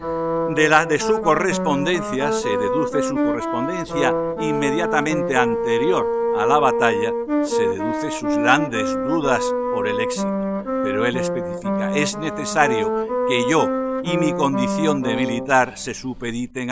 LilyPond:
\new Staff \with { instrumentName = "bassoon" } { \time 4/4 \tempo 4 = 124 e2 a8 gis8 fis4 | gis8 a8 b4 c'8 d'8 e'4 | e4 a4. f8 ais4~ | ais2. d'8 ais8 |
dis'4 d'4 c'4 b4~ | b4 g4 c'4 f4 | g4 gis4 a4 b4 | c'4 f4 g4 c4 | }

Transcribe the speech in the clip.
De, la, de su correspondencia se deduce su correspondencia inmediatamente anterior a la batalla, se deduce sus grandes dudas por el éxito. Pero él especifica, es necesario que yo y mi condición de militar se supediten